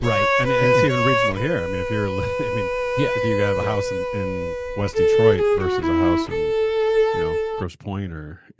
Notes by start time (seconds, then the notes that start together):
0.03 C#5
0.44 B4
0.88 C#5
1.35 B4
4.93 A4
5.38 G#4
5.60 F#4
5.82 E4
6.30 A4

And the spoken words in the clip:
right. And, and it's even regional here. I mean, if you're, I mean, Yeah. if you have a house in, in West Detroit versus a house in, you know, Grosse Pointe or